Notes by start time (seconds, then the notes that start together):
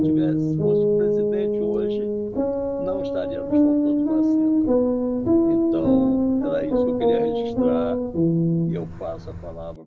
0.00 D#3
0.58 G#3
2.35 C#4
3.50 D4
4.05 D#4
4.67 B3
5.25 E4
5.84 C4
6.41 C#4
6.70 B3
7.00 A#3
7.56 B3
8.14 E3